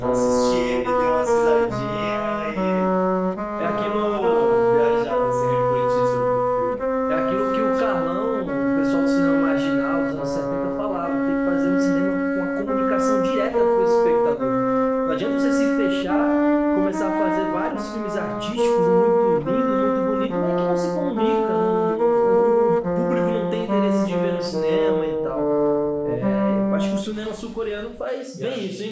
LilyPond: \new Staff \with { instrumentName = "bassoon" } { \time 4/4 \tempo 4 = 71 b,4 b8 ais8 gis4 fis4 | gis4 ais4 b2 | c'2 cis'2 | cis4 cis'2 c'4 |
ais4 c'4 cis'4 d'4 | dis'4 gis4 ais4 c'4 | f4 a4 ais4 f4 | g8 f8 dis4 d4 g4 | }